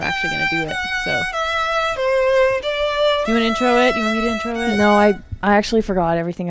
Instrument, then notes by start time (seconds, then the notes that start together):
violin
0.00 G5
0.68 F#5
1.32 E5
1.96 C5
2.62 D5
3.25 E5
4.54 F#5